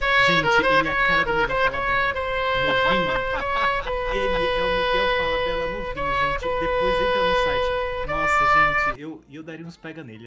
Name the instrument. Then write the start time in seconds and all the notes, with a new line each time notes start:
oboe
0.00 C#5
0.43 A#4
0.62 C5
0.84 C#5
1.26 A#4
1.48 C5
1.72 C#5
2.14 C5
3.39 C#5
3.85 B4
5.95 C#5
6.41 B4
8.07 D5